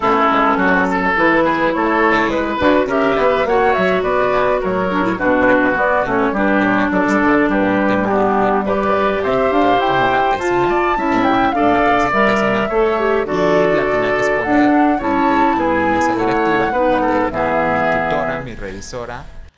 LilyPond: <<
  \new Staff \with { instrumentName = "flute" } { \time 4/4 \tempo 4 = 104 a'2 b'4 cis''4 | b'4 e''4 fis''8 e''8 d''4 | cis''4 b'4 d''8 cis''8 b'8 cis''8 | d''4 b'4 g'4 d''4 |
e''8 f''8 g''4 a''4. g''8 | f''4 e''2 d''4~ | d''4 fis''4 a''4 gis''4 | fis''2 e''2 | }
  \new Staff \with { instrumentName = "oboe" } { \time 4/4 e'4 fis'8 a'4 gis'8 a'4 | b'4 ais'8 b'8 cis''4 b'4 | ais'4 fis'2 g'4 | a'4 g'4 d'4 b'4 |
c''2~ c''8 d''8 e''4 | d''2 cis''4 a'4~ | a'2 cis''4 gis'4 | cis''4 b'8 a'8 gis'2 | }
  \new Staff \with { instrumentName = "clarinet" } { \time 4/4 cis'2 e'2~ | e'8 fis'8 g'4 fis'2~ | fis'8 d'16 e'16 d'4 b8 cis'8 d'4~ | d'2 b4 g'4~ |
g'2 f'4 e'4 | a'4 ais'4 a'8 g'8 fis'4~ | fis'4 d'4 e'2~ | e'4 dis'4 b2 | }
  \new Staff \with { instrumentName = "bassoon" } { \time 4/4 a8 gis8 fis4 e4 a4 | gis8 d'8 cis'8 b8 ais8 fis8 b4 | fis4 b,4 b8 a8 g4 | fis16 g16 d8 g2. |
c'8 d'8 e'4 f'4 cis'4 | d'4 g4 a4 d4~ | d4 d'4 cis'4 b4 | a4 b4 e2 | }
>>